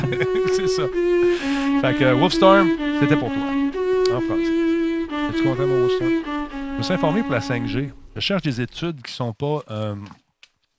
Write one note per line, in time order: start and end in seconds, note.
0.00 0.92 F#4
0.92 1.38 F4
1.39 1.83 C#4
1.83 2.29 D4
2.32 2.78 E4
2.78 3.24 D4
3.24 3.70 C#4
3.73 4.16 F#4
4.16 5.09 E4
5.09 5.32 D4
5.32 5.54 E4
5.54 6.00 F#4
6.00 6.23 E4
6.25 6.48 D4
6.50 7.89 C#4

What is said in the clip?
c'est ça. Fait que Wolfstorm, c'était pour toi, en français. Es-tu content, mon Wolfstorm? Je me suis informé pour la 5G. Je cherche des études qui ne sont pas euh,